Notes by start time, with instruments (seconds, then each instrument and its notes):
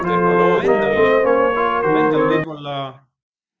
0.00 tuba F3, trombone F4, horn A4, trumpet C5
0.61 tuba G3, trombone A#3, horn A#4, trumpet D#5
0.94 tuba A3, trombone C4, horn C5
1.22 tuba A#3, trombone C#4, trumpet C#5
1.55 trombone F4, horn A#4
1.82 tuba D#3, trombone F#4, trumpet C5
2.12 trombone C4, trumpet C#5
2.30 trumpet D#5